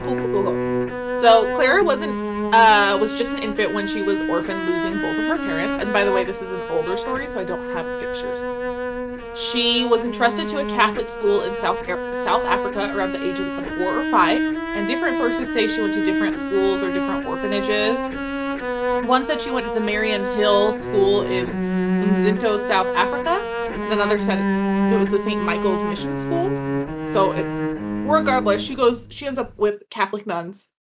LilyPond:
\new Staff \with { instrumentName = "cello" } { \time 4/4 \tempo 4 = 67 b,4 b4 gis4 cis'4 | dis'4 e'8 dis'8 cis'8 b8 ais4 | b2~ b16 ais4 gis8.~ | gis16 ais4 b4 cis'4 dis'8.~ |
dis'16 e'4 dis'4 cis'4 c'8.~ | c'16 cis'8 b8 ais4 b4 b,8. | fis4 b4 ais8 gis8 g4 | gis4 cis4 dis4 gis,4 | }